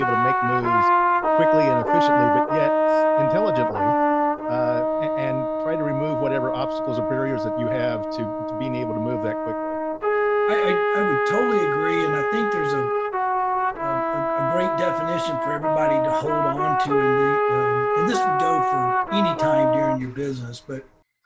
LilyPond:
\new Staff \with { instrumentName = "trombone" } { \time 4/4 \tempo 4 = 96 fis'4 f'4 dis'4 d'4 | dis'2 d'4 dis'4~ | dis'1~ | dis'1 |
gis'1~ | gis'4 fis'4 e'2~ | e'4 dis'4 e'8 fis'8 gis'4~ | gis'4 fis'4. e'8 dis'4 | }